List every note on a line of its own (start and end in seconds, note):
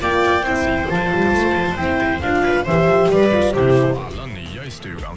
0.00 0.42 A#3
0.00 0.43 F4
0.00 0.44 D5
0.00 0.88 G5
0.42 0.86 C4
0.42 0.87 E4
0.42 2.42 C5
0.87 1.12 F3
0.87 1.76 F4
0.87 1.76 A5
1.13 1.34 G3
1.34 1.56 A3
1.56 1.75 F3
1.75 2.19 C4
1.75 2.21 E4
1.75 2.20 G5
2.20 2.65 D4
2.20 2.67 F4
2.20 2.64 F5
2.43 2.64 B4
2.64 2.87 E3
2.64 3.32 G4
2.64 3.08 C5
2.64 3.10 E5
2.87 3.09 F3
3.10 3.54 G3
3.10 3.52 B4
3.10 3.52 D5
3.32 3.54 F4
3.52 3.98 C3
3.52 3.99 E4
3.52 3.97 G4
3.52 3.96 C5